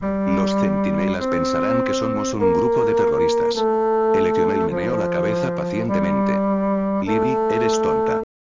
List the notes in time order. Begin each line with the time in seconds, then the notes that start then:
0.01 G3
1.18 C4
2.39 A#3
3.54 A3
4.70 F3
5.87 G3
7.05 A3